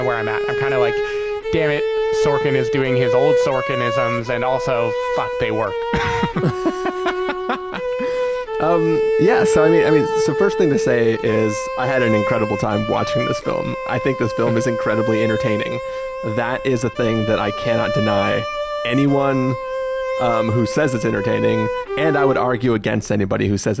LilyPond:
\new Staff \with { instrumentName = "violin" } { \time 4/4 \tempo 4 = 85 gis'2 a'2 | b'4 cis''4 b'2 | ais'4 fis'2 b'4 | a'1 |
c''2 d''4 c''4~ | c''1 | d''2. c''4~ | c''2 b'4 g'4 | }